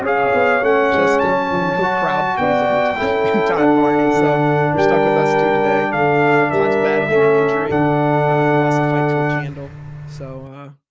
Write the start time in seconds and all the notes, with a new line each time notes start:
0.00 C#4 G#4 C#5
0.06 F5
0.33 B3
0.62 A3 C#4 F#5
0.92 G#3
1.19 F#3 A5
1.51 F3
1.79 F#3 F#4
2.37 B3 D5 G5
2.96 C#4 E4 A4
3.56 D4 F#5
4.13 D3
4.72 G3 A#4 G5
5.90 D3 A4 F5
6.49 G3 A#4 E5
7.08 A3 C#4 A4
7.68 D3 D4 F#5